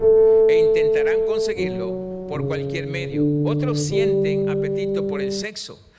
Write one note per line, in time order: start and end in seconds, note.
0.00 1.55 A3
1.57 2.34 F#3
2.34 3.11 C#3
3.11 3.89 D3
3.90 5.43 G3